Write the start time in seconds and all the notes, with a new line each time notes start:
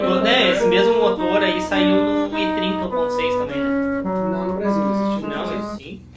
0.00 C4
0.58 A#3
1.16 D#4
1.71 D4
2.31 D#4
2.89 B3
3.48 C#4
4.03 F#3
4.63 G3
5.21 G#3